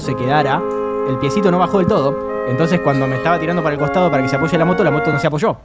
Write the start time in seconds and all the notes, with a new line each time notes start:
0.00 G#3 C4 G#4
2.27 D#5
3.75 C#4 F5
4.10 C4
4.52 A#3 A#4 F#5
4.90 F5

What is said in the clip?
se quedara. El piecito no bajó del todo. Entonces, cuando me estaba tirando para el costado para que se apoye la moto, la moto no se apoyó.